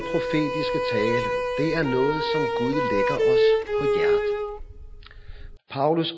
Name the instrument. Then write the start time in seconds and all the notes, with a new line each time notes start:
violin
0.00 B4
1.83 A#4
2.72 B4
3.17 A4
3.66 G#4